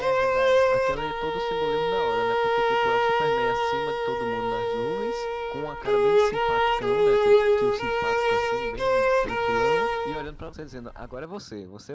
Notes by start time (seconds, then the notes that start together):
0.00 C5
0.96 A#4
5.85 G#4
6.33 A#4
6.81 G#4
7.78 A#4
8.77 C5
9.28 A#4